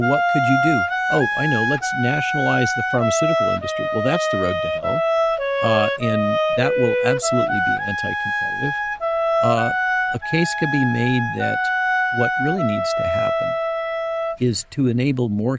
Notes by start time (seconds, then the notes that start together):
0.00 F5
0.89 F#5
1.19 G#5
1.80 F#5
2.99 E5
3.60 D#5
4.82 E5
5.38 C#5
5.99 D#5
6.59 B4
7.21 E5
7.48 F#5
7.78 G#5
8.99 E5
9.56 F#5
10.21 G#5
11.39 F#5
12.57 E5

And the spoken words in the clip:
what could you do? Oh, I know. Let's nationalize the pharmaceutical industry. Well, that's the road to hell. Uh, and that will absolutely be anti competitive. Uh, a case could be made that what really needs to happen is to enable more